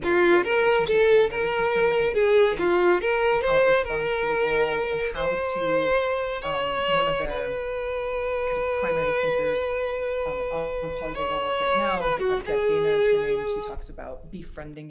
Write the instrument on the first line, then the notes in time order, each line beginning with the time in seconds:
violin
0.03 F4
0.43 A#4
0.87 A4
1.30 A#4
2.14 G#4
2.58 F4
3.01 A#4
3.41 C5
3.84 A#4
5.15 C5
6.41 C#5
7.29 B4
11.14 C#5
12.00 B4
12.19 F#4
12.45 G#4